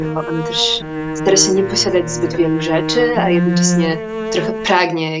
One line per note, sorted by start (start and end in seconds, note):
0.04 0.80 A#3
0.80 1.55 D#3
1.55 2.33 A#2
2.36 3.13 D#3
3.15 3.90 F3
3.90 4.68 A3